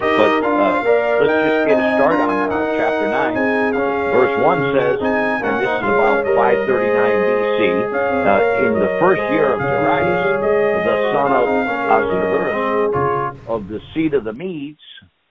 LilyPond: <<
  \new Staff \with { instrumentName = "trumpet" } { \time 4/4 \tempo 4 = 144 dis''4 f''2 g''4 | gis''4 ais''8 gis''8 fis''2 | gis''4 f''2~ f''8 fis''8 | gis''4 fis''4 f''4 dis''4~ |
dis''2. f''4~ | f''4 dis''2 f''4~ | f''4 dis''2 f''4~ | f''4 dis''2 cis''4 | }
  \new Staff \with { instrumentName = "horn" } { \time 4/4 ais'4. c''8 d''4 dis''4~ | dis''4 ais'2. | gis'1~ | gis'4 ais'8 c''8 cis''2 |
c''2. cis''4~ | cis''2 c''4 cis''4~ | cis''2 c''8. ais'16 gis'4 | ais'2 gis'2 | }
  \new Staff \with { instrumentName = "trombone" } { \time 4/4 g'4 f'4 ais'2 | dis'4 f'4 dis'2~ | dis'4 cis'2. | dis'4 cis'8 dis'8 f'8 cis'8 ais'4 |
gis'1 | ais'2 gis'2~ | gis'2~ gis'8 fis'8 f'8 dis'8 | cis'2 c'4 f'4 | }
  \new Staff \with { instrumentName = "tuba" } { \time 4/4 dis'4 d'4 ais4 dis'4 | c'4 d'4 dis'2 | c'4 cis'2 cis4 | c'4 ais4 gis4 g4 |
gis2. cis'8 c'8 | ais8 gis8 fis4 gis4 cis8 dis8 | f8 g8 gis2 cis'8 c'8 | ais8 gis8 fis4 gis4 cis4 | }
>>